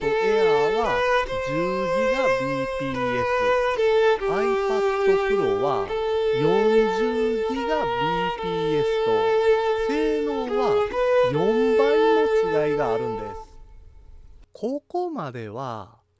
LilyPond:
\new Staff \with { instrumentName = "violin" } { \time 4/4 \tempo 4 = 143 a'2 b'4 c''4~ | c''2. b'4~ | b'4 a'4 g'2~ | g'2 a'2~ |
a'2 ais'2 | a'1~ | a'4 gis'4 b'4 a'4~ | a'1 | }